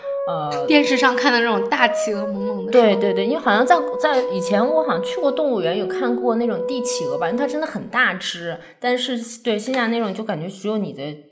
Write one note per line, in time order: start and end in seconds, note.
0.00 0.42 C#5
0.46 1.30 B4
1.30 1.72 A#4
1.72 2.13 D#5
2.13 2.34 C#5
2.35 2.55 B4
2.55 3.40 A#4
3.42 5.53 B4
5.53 6.37 F#4
6.39 7.66 B4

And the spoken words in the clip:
呃 电视上看的那种大企鹅萌萌的，对，对对，因为好像在在以前我好像去过动物园，有看过那种帝企鹅吧，因为它真的很大只，但是对现在那种就感觉只有你的